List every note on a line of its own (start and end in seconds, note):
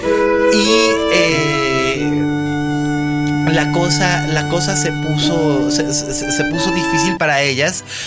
0.00 0.64 G#3
0.00 1.95 E4
0.00 0.64 B4
0.64 1.29 A3
0.64 7.16 A4
0.64 0.96 C#5
0.96 1.29 D5
1.29 1.92 C#3
1.29 1.96 E5
1.92 5.18 D3
1.92 6.52 D4
1.92 6.20 F#5
5.22 6.52 D4
6.21 6.52 G5
6.52 7.17 C#4
6.52 7.17 E4
6.52 7.17 A5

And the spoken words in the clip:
y. eh, la cosa, la cosa se puso, se, se- se puso difícil para ellas,